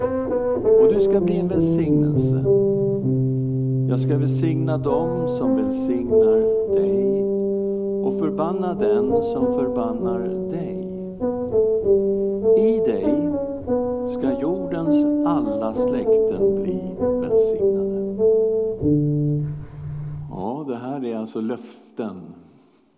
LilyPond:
\new Staff \with { instrumentName = "tuba" } { \time 4/4 \tempo 4 = 99 c'8 b8 a8 g8 f8 e8 d8 c8 | g4 c2. | b4 c'4 a4 g4~ | g2~ g8 gis8 ais8 b8~ |
b8 fis2 b8 a8 g8~ | g8 a4 d'8 cis'8 b4 cis'8~ | cis'8 d'4 cis'8 b8 a8 g8 fis8 | b8 a8 g4 a4 d4 | }